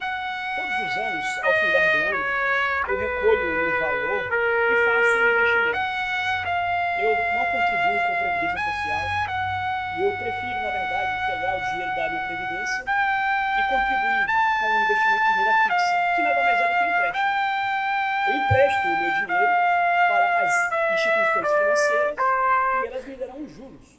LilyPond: \new Staff \with { instrumentName = "trumpet" } { \time 4/4 \tempo 4 = 84 fis''2 dis''4 cis''4 | b'2 ais'2 | fis''4 f''2. | gis''4 fis''2.~ |
fis''2 g''2 | a''2 f''2 | g''2. f''4~ | f''4 e''4 d''4 c''4 | }